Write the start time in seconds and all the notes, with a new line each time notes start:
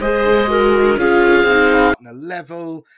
0.00 G#3 G#4 C5 D#5
0.48 F#4 A#4
0.96 C#4 F4 G#4 F5
1.43 C4 D#4